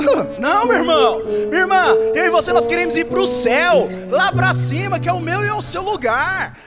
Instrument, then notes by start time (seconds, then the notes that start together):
tuba
0.00 C#4
0.62 B3
0.93 A3
1.24 G#3
1.83 A3
2.47 A#3
3.09 B3
3.70 F#3
4.32 B2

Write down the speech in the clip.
Não, meu irmão, minha irmã, eu e você nós queremos ir pro céu, lá pra cima, que é o meu e é o seu lugar.